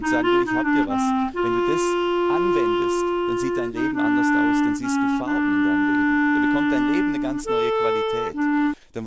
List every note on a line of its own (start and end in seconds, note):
0.01 0.22 D#4
0.22 0.44 F4
0.45 0.63 D#4
0.63 0.85 D4
0.86 1.30 C4
1.33 3.73 F4
3.73 3.93 D#4
3.93 4.79 D4
4.79 5.23 C#4
5.23 7.42 D4
7.44 8.31 A4
8.33 8.74 D4